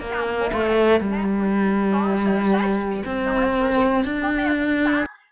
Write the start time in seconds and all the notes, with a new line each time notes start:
0.00 A#3
0.53 A3
1.00 G3
3.05 C4
4.04 D4